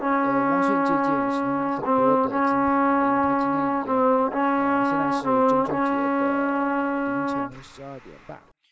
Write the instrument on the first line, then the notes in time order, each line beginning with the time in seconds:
trombone
0.00 C#4
1.85 C4
2.30 C#4
3.86 C4
4.32 C#4
5.23 C4
5.69 C#4